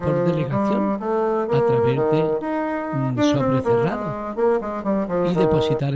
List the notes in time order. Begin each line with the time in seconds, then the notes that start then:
0.00 F3
0.50 G3
0.99 A3
1.47 A#3
1.94 D#3
2.40 D#4
3.16 D4
3.38 C4
3.64 A#3
3.88 G#3
4.35 A#3
4.61 G#3
4.83 G3
5.08 F3
5.33 D#3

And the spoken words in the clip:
por delegación a través de mm, sobre cerrado y depositar